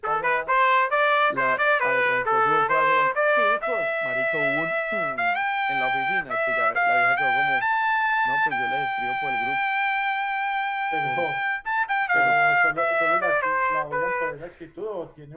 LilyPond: \new Staff \with { instrumentName = "trumpet" } { \time 4/4 \tempo 4 = 134 a'8 b'8 c''4 d''4 c''8 d''8 | b'4 a'4 c''4 d''4 | e''2.~ e''8 f''8 | g''2 e''4 f''4 |
g''4 a''2 g''4~ | g''1~ | g''2 a''8 g''8 f''4~ | f''8 e''4 d''8 c''4 b'4 | }